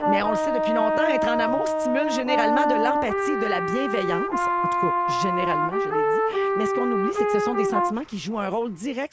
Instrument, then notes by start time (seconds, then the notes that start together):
trombone
0.00 D4
0.23 D#4
2.26 D4
3.08 G4
4.31 F4
5.71 G4
5.90 A4
6.32 G4
7.14 G#4
7.53 G4
7.73 F4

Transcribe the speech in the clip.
Mais on le sait depuis longtemps, être en amour stimule généralement de l'empathie et de la bienveillance. En tout cas, généralement, je l'ai dit. Mais ce qu'on oublie, c'est que ce sont des sentiments qui jouent un rôle direct